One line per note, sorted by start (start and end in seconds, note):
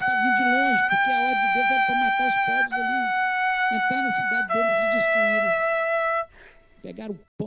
0.00 0.89 F#5
0.89 2.68 G5
2.70 4.49 F#5
4.49 6.28 E5